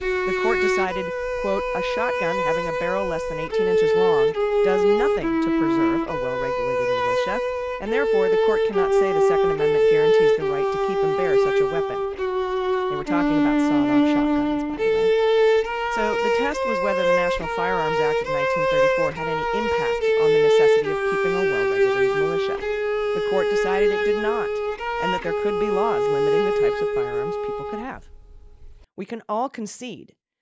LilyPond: \new Staff \with { instrumentName = "violin" } { \time 4/4 \tempo 4 = 69 fis'4 b'2. | a'4 gis'4 e'4 b'4~ | b'4 a'4 g'4 a'4 | g'2 fis'4 d'4~ |
d'4 a'4 ais'4 c''4 | ais'4 c''4 ais'4 a'4 | g'2 gis'2~ | gis'8 ais'8 gis'2. | }